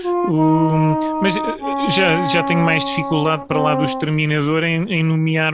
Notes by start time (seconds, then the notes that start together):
0.00 F4
0.32 D#4
1.56 C#4
3.46 C4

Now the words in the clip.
O, mas eh, já, já tenho mais dificuldade para lá do Exterminador em, em nomear